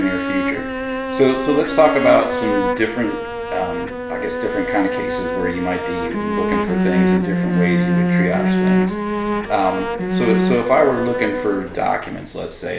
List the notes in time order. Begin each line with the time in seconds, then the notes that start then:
0.00 C#4
0.54 C4
1.66 C#4
2.22 B3
2.77 A#3
3.88 B3
5.54 A#3
6.13 G#3
6.67 F#3
7.21 F3
8.33 F#3
8.88 G#3
9.44 A#3
9.98 F#3
10.55 B3